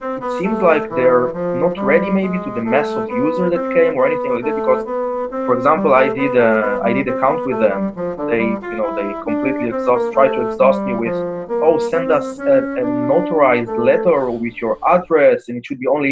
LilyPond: \new Staff \with { instrumentName = "bassoon" } { \time 4/4 \tempo 4 = 136 c'8 b8 a4 e4 f4 | g4 gis4 a4 b4 | c'4 b4 a4 b4 | c'4 g8 a8 b8 a8 b8 g8 |
c'8 b8 a8 g8 f8 d8 g8 f'8 | e'4 d'4 c'8 ais8 a4 | g4 f4 ais4 c'4 | cis'4 d'2 a4 | }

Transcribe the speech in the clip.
it seems like they're not ready maybe to the mass of user that came or anything like that. Because, for example, I did a, I did account with them. They you know they completely exhaust try to exhaust me with oh send us a, a notarized letter with your address and it should be only